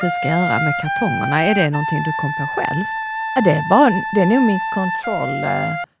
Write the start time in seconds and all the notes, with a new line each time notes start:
0.00 F5
0.84 G5
1.72 A5
5.03 F5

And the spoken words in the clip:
du ska göra med kartongerna. Är det någonting du kom på själv? Ja, det, är bara, det är nog min control... Eh,